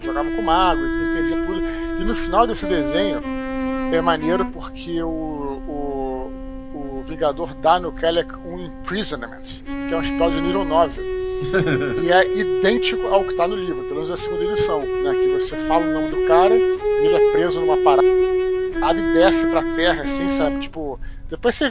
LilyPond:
\new Staff \with { instrumentName = "viola" } { \time 4/4 \tempo 4 = 93 e'1 | d'4 c'4. b8 c'4~ | c'1~ | c'2. cis'4~ |
cis'4 fis'2.~ | fis'2 gis'4 fis'4 | dis'4 fis'4 gis'4 fis'4~ | fis'4 e'2 cis'4 | }